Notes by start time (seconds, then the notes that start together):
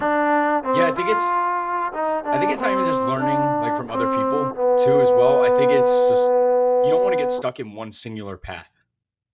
0.00 D4
0.63 C4
0.95 F4
1.92 D#4
2.24 D4
2.59 C4
3.18 D4
3.92 C4
4.54 B3